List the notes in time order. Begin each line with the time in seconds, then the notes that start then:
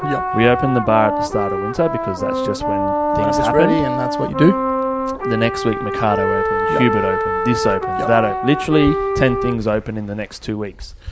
0.00 F#4
0.86 D4
1.31 G4
1.77 E4
2.17 C4
2.59 D4
4.31 C4
5.20 G4
6.08 A4
7.81 F#4
8.70 G4